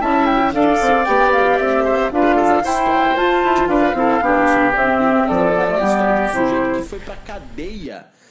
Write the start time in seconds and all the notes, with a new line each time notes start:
0.00 C#4 E4 E5 A5
0.25 G5
0.52 D4 A4 D5 F5
0.81 C4
1.04 B3 G4 G5
1.32 F5
1.58 C4 E5
1.84 C5
2.11 D4 F4 B4 F5
2.35 A4
2.62 E4 C5 G5
3.15 F4 A5
3.43 E4
3.67 D4 B4 F5
3.93 C4 E4 A4
4.21 B3 D4 G4
4.74 C4 E5
5.27 F3 A4 D5
5.53 B3
5.68 A3
5.78 G3 B3 G4
6.31 C3 E4 C5